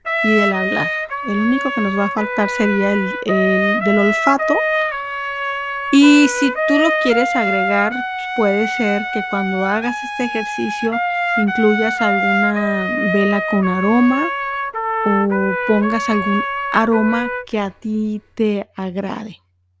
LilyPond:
\new Staff \with { instrumentName = "trumpet" } { \time 4/4 \tempo 4 = 110 e''4 dis''4 cis''2 | b'2 dis''4 e''4 | dis''4 cis''2 b'4 | dis''4 f''4. fis''4.~ |
fis''2 gis''2 | f''4 fis''4 f''4 dis''4~ | dis''4 cis''2 a'4 | b'4 cis''2 b'4 | }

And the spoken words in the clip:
y del hablar. El único que nos va a faltar sería el, el del olfato. Y si tú lo quieres agregar, pues, puede ser que cuando hagas este ejercicio incluyas alguna vela con aroma o pongas algún aroma que a ti te agrade,